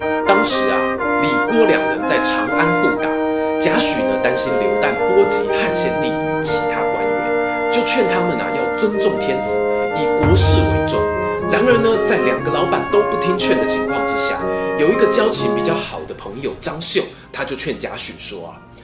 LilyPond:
<<
  \new Staff \with { instrumentName = "trumpet" } { \time 4/4 \tempo 4 = 121 g''8 f''8 dis''4 f''4 g''4 | gis''4 f''4 g''2~ | g''4 f''2 g''4~ | g''4 f''2.~ |
f''2 dis''8 f''4.~ | f''4 g''4 c''4 cis''4 | dis''4 cis''2 dis''4 | f''4 dis''2 cis''4 | }
  \new Staff \with { instrumentName = "horn" } { \time 4/4 ais'4 c''4 ais'2 | f''4 ais'2. | c''2 ais'2~ | ais'1~ |
ais'2. c''4 | ais'2 gis'2 | fis'4 f'4 gis'2~ | gis'4 ais'4 gis'8 fis'8 f'4 | }
  \new Staff \with { instrumentName = "trombone" } { \time 4/4 dis'8 f'8 g'4 f'4 dis'4 | c'4 f'4 dis'2~ | dis'2 d'4 dis'4~ | dis'4 d'2.~ |
d'2 dis'2 | d'4 dis'2 gis8 cis'8~ | cis'8 c'8 cis'4 f'4 dis'4 | cis'2 c'4 gis4 | }
  \new Staff \with { instrumentName = "tuba" } { \time 4/4 dis'8 d'8 c'4 d'4 dis'4~ | dis'4 d'4 dis'4. d'8 | c'8 ais8 gis4 ais8 gis8 g8 f8 | dis4 ais2.~ |
ais2 g4 gis4 | ais4 dis4 gis8 fis8 f8 cis8 | gis4 cis4 cis'4 c'4 | cis'4 fis4 gis4 cis4 | }
>>